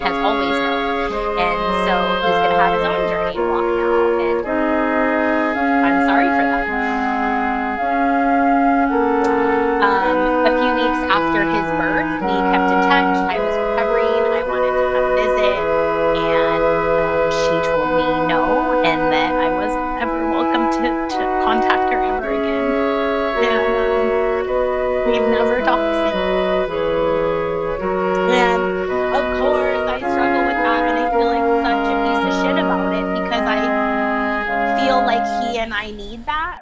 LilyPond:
<<
  \new Staff \with { instrumentName = "flute" } { \time 4/4 \tempo 4 = 54 f''4 dis''4 f''8 dis''8 cis''4 | dis''4 f''4 fis''4 f''4 | fis''2 gis''4 fis''4 | e''4 dis''4 e''2 |
fis''2 gis''4 fis''4 | e''2 dis''4 e''8 dis''8 | cis''2 dis''4 f''4~ | f''4 dis''2 f''4 | }
  \new Staff \with { instrumentName = "oboe" } { \time 4/4 cis''4 c''2 ais'4 | gis'1 | a'4 b'2 ais'4 | b'1~ |
b'1 | cis''2 b'2~ | b'4 ais'4 b'8 ais'8 gis'4 | ais'2 gis'2 | }
  \new Staff \with { instrumentName = "clarinet" } { \time 4/4 gis'2 a'4 f'4 | dis'4 cis'4 c'4 cis'4~ | cis'4 dis'4 e'8 dis'8 cis'4 | gis'4 fis'4 gis'2 |
dis'2 e'4 fis'4 | gis'4 fis'2 e'8 fis'8 | gis'4 fis'2 f'8 dis'8 | cis'2 c'4 gis4 | }
  \new Staff \with { instrumentName = "bassoon" } { \time 4/4 cis'4 gis8 fis8 f4 ais4 | c'4 cis'4 gis4 cis'4 | ais4 b4 e4 fis4 | gis8 ais8 b4 e2 |
b2 e'4 dis'4 | cis'4 ais4 b8 ais8 gis8 fis8 | e4 fis4 b,4 cis'8 b8 | ais8 gis8 fis4 gis4 cis4 | }
>>